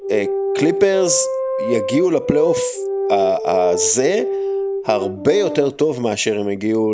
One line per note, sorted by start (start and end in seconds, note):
0.00 0.90 G4
0.90 2.12 C5
2.14 2.73 B4
2.73 3.34 G4
3.34 3.95 A4
3.96 4.85 G4
4.85 5.15 F#4
5.15 5.76 D4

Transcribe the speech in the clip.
קליפרס יגיעו לפלייאוף הזה, הרבה יותר טוב מאשר הם הגיעו